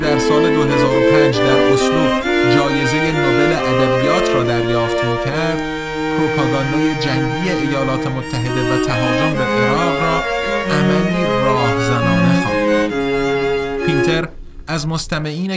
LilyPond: <<
  \new Staff \with { instrumentName = "violin" } { \time 4/4 \tempo 4 = 135 a'4. b'8 c''4 d''4 | dis''4 f''4 g''4 f''4 | dis''2 d''2 | g''1~ |
g''2~ g''8 ais''4. | gis''4 fis''4 f''2 | dis''2 f''8 fis''8 gis''4~ | gis''8 fis''8 f''2 gis''4 | }
  \new Staff \with { instrumentName = "violin" } { \time 4/4 e'2 a'4 g'4~ | g'8 c''8 ais'2. | c''2 ais'2~ | ais'1~ |
ais'2. dis''4~ | dis''4 c''4 cis''2~ | cis''4 c''4 cis''2 | c''4 gis'2. | }
  \new Staff \with { instrumentName = "viola" } { \time 4/4 c'4. d'8 e'4 d'4 | c'4 f'4 dis'4 f'4 | g'4 f'2. | dis'1~ |
dis'2. fis'4 | dis'4 gis'2 ais'4~ | ais'4 gis'2 cis'4 | dis'4 cis'2 f'4 | }
  \new Staff \with { instrumentName = "cello" } { \time 4/4 a2. b4 | c'4 d'4 dis'4 d'4 | c'4 a4 ais2 | dis1~ |
dis2. dis'4 | c'4 gis4 cis'8 c'8 ais8 gis8 | fis4 gis4 cis'4 f4 | gis4 cis2 cis'4 | }
>>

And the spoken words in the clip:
در سال 2005 در اسلو جایزه نوبل ادبیات را دریافت می کرد پروپاگاندای جنگی ایالات متحده و تهاجم به عراق را عملی راهزنانه خواند. پینتر از مستمعین